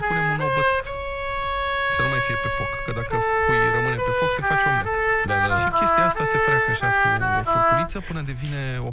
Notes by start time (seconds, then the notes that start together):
0.00 G#4
0.39 C5
0.85 C#5
3.10 A4
3.97 B4
4.41 G4
4.84 A4
5.28 G4
5.49 F4
5.71 E4
6.14 A4
6.80 G4
7.20 F#4
7.45 E4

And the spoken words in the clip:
punem un ou bătut. Să nu mai fie pe foc, că dacă pui, rămâne pe foc, se face omletă. Da, da, da. Și chestia asta se freacă așa cu o furculiță până devine o